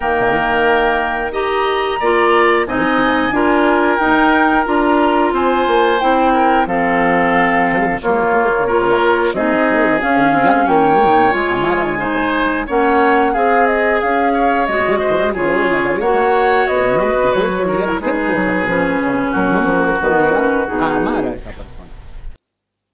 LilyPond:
<<
  \new Staff \with { instrumentName = "flute" } { \time 4/4 \tempo 4 = 90 g''2 ais''2 | gis''2 g''4 ais''4 | gis''4 g''4 f''2 | cis''2 dis''4 f''4 |
g''4 gis''2 fis''4 | f''8 dis''8 f''4 dis''4 cis''4 | fis''4 dis''4 cis''4 b'4~ | b'4 ais'4 b'4 gis'4 | }
  \new Staff \with { instrumentName = "oboe" } { \time 4/4 ais'2 dis''4 d''4 | dis''4 ais'2. | c''4. ais'8 a'2 | f'4 ais'4 gis'2 |
cis''2 c''4 cis''4 | gis'4. cis''4 c''8 gis'4 | cis''4. b'4 ais'8 gis'4~ | gis'4 fis'2. | }
  \new Staff \with { instrumentName = "clarinet" } { \time 4/4 ais2 g'4 f'4 | dis'4 f'4 dis'4 f'4~ | f'4 e'4 c'2 | ais4 f'4 dis'4 cis'4~ |
cis'8 dis'8 f'4 dis'4 cis'4 | gis'2 fis'4 f'4 | fis'2~ fis'8. e'16 dis'4 | cis'2 b8 cis'8 dis'4 | }
  \new Staff \with { instrumentName = "bassoon" } { \time 4/4 dis2. ais4 | c'4 d'4 dis'4 d'4 | c'8 ais8 c'4 f2 | ais2 c'4 cis'8 c'8 |
ais4 gis2 ais4 | c'4 cis'4 gis4 cis4 | ais4 b4 fis4 gis8 fis8 | f8 cis8 fis8 f8 dis4 b,4 | }
>>